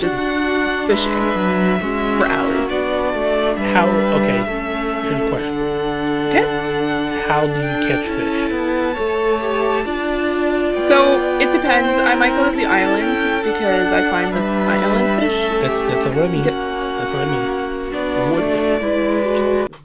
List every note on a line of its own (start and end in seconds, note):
0.00 0.90 D4
0.00 1.80 D4
0.00 0.90 F#4
0.00 0.88 F#5
0.88 1.35 G#3
0.88 1.80 B4
0.88 2.67 E5
1.35 1.79 F#3
1.80 2.24 G#3
1.80 2.68 C#4
1.80 3.59 F#4
2.24 2.69 A#3
2.68 3.13 B3
2.68 4.47 D4
2.68 3.56 D5
3.13 3.56 A3
3.56 4.46 G3
3.56 4.46 B4
3.56 5.35 E5
4.46 5.35 A3
4.46 5.36 C#4
4.46 8.93 A4
5.36 7.16 D3
5.36 8.05 D4
5.36 7.61 F#5
7.16 8.05 D4
7.61 8.04 G5
8.04 8.50 C#4
8.04 8.94 E4
8.04 10.73 A5
8.50 8.95 B3
8.93 9.85 A3
8.93 9.40 A4
8.93 9.83 C#5
9.40 9.85 G4
9.85 10.74 D4
9.85 11.63 F4
9.85 11.64 D5
10.74 11.63 B3
10.74 12.53 G5
11.63 12.55 C4
11.63 13.42 E4
11.63 12.08 C5
12.08 12.53 A#4
12.54 13.44 C#4
12.54 14.30 A4
12.54 13.00 A5
13.00 13.43 G5
13.43 15.22 D4
13.43 14.33 D4
13.43 14.31 F#5
14.30 15.22 G3
14.30 15.20 B4
14.30 16.10 E5
15.20 16.12 A3
15.20 17.91 C#4
15.20 15.65 A4
15.66 16.11 G4
16.13 17.92 A#3
16.13 18.81 F#4
16.13 17.93 F#5
17.91 18.36 B3
17.91 18.80 D4
17.91 19.67 D5
18.36 18.80 A3
18.80 19.67 G#3
18.80 19.23 E4
18.80 19.67 B4
19.23 19.67 F#4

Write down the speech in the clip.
just fishing for hours. How? Okay. Here's a question for you. Okay. How do you catch fish? So it depends. I might go to the island because I find the island fish. That's that's not what I mean. Okay. That's what I mean. What